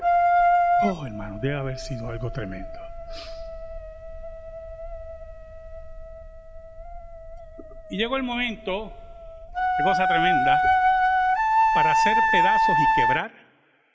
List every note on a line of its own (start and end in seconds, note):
0.00 0.91 F5
0.91 9.54 E5
9.54 11.35 F#5
11.35 13.17 A5